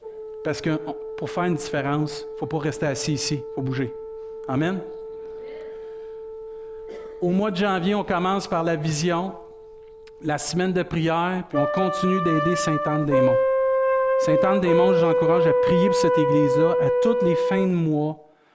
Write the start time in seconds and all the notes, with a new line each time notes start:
0.02 A4
11.53 D5
13.10 C5
14.64 B4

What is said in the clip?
Parce que pour faire une différence, il ne faut pas rester assis ici, il faut bouger. Amen? Au mois de janvier, on commence par la vision, la semaine de prière, puis on continue d'aider Sainte-Anne-des-Monts. Sainte-Anne-des-Monts, je vous encourage à prier pour cette église-là. À toutes les fins de mois,